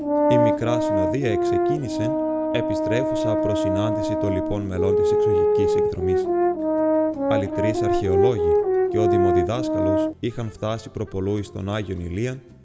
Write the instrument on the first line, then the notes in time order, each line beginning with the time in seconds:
horn
0.00 D4
0.58 D#4
1.20 F4
1.81 D#4
4.74 G#4
5.98 F#4
6.24 F4
6.54 D#4
7.13 C#4
7.44 D#4
7.73 F4
8.03 G4
8.34 G#4
8.63 F#4
8.89 F4
9.53 D#4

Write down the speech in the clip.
η μικρά συνοδεία εξεκίνησε, επιστρέφουσα προς συνάντηση των λοιπόν μελών της εξωγικής εκδρομής. άλλοι τρεις αρχαιολόγοι και ο δημοδιδάσκαλος είχαν φτάσει προπολού εις τον Άγιον Ηλίαν